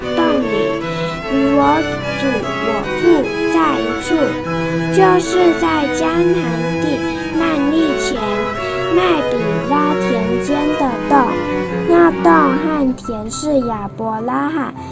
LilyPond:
<<
  \new Staff \with { instrumentName = "violin" } { \time 4/4 \tempo 4 = 149 d''4 cis''4 e''2 | fis''4 gis''4 e''4 fis''4 | gis''4 fis''2 gis''4~ | gis''4 fis''2 gis''4~ |
gis''2.~ gis''16 fis''8.~ | fis''16 e''2 dis''4 cis''8.~ | cis''2 dis''4 b'4~ | b'2 ais'2 | }
  \new Staff \with { instrumentName = "violin" } { \time 4/4 fis'8 gis'8 a'4 b'4 cis''4 | d''2 cis''4 b'8 a'8 | gis'4 cis''4 b'2~ | b'4 cis''4 b'2~ |
b'2~ b'16 cis''4.~ cis''16~ | cis''16 b'4 cis''4. b'4~ b'16 | ais'2 b'4 dis'4 | f'8 fis'8 gis'4 fis'2 | }
  \new Staff \with { instrumentName = "viola" } { \time 4/4 b4 e'2 a'4~ | a'4 b'4 gis'4 fis'4 | e'2 dis'4 e'4~ | e'2 dis'4 e'4~ |
e'2.~ e'16 fis'8.~ | fis'16 gis'4 fis'4. gis'4~ gis'16 | fis'2. gis'4 | d'4 cis'2. | }
  \new Staff \with { instrumentName = "cello" } { \time 4/4 b4 a4 e4 a4 | d'4 cis'8 b8 cis'4 dis'4 | e'4 a4 b4 e4~ | e4 a4 b4~ b16 e8.~ |
e4~ e16 e'8 dis'8 cis'8 b8 a8.~ | a16 gis4 ais4 b4 e8. | fis2 b8 ais8 gis4~ | gis8 fis8 f8 cis8 fis2 | }
>>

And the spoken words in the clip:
洞里，与我祖我父在一处，就是在迦南地幔利前麦比拉田间的洞。那洞和田是亚伯拉罕